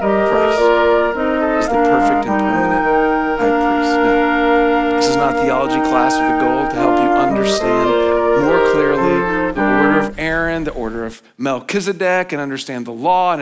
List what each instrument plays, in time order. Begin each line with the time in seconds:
0.00 bassoon G3, clarinet G4, oboe A#4, flute D#5
0.27 bassoon A3
0.56 bassoon A#3, clarinet F4, flute D5
1.13 bassoon C4, clarinet D#4, flute D#5
1.40 oboe A4
1.67 bassoon A#3, clarinet D4, oboe A#4, flute F5
2.00 bassoon G#3
2.25 bassoon G3, clarinet D#4, flute G5
2.52 bassoon F3
2.82 bassoon D#3
3.37 bassoon A#3, clarinet D4, flute F5
5.63 bassoon D#4, clarinet D#4, flute G5
6.73 bassoon D4, clarinet F4, flute F5
7.28 bassoon G3, clarinet G4, flute D#5
7.58 bassoon A3, clarinet F4, oboe C5
7.86 bassoon A#3, flute D5
8.15 oboe A#4
8.41 bassoon D#3, clarinet G4, flute C5
8.96 bassoon F3, clarinet F4, oboe A4
9.24 clarinet D#4
9.53 bassoon G3, clarinet D4, oboe G4, flute A#4